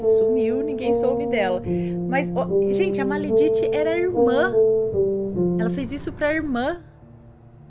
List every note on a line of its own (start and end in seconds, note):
0.00 0.82 A3
0.83 1.65 A#3
1.65 2.47 F3
2.48 3.28 G3
3.28 4.10 A3
4.14 4.51 A#3
4.51 4.92 A3
4.92 5.33 G3
5.35 5.76 F3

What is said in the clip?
Sumiu, ninguém soube dela. Mas, oh, gente, a Maledite era irmã. Ela fez isso para a irmã.